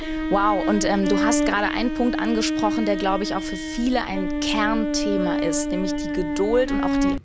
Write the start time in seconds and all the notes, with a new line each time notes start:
0.00 D#4
1.02 D4
1.56 D#4
4.10 D4
6.67 C#4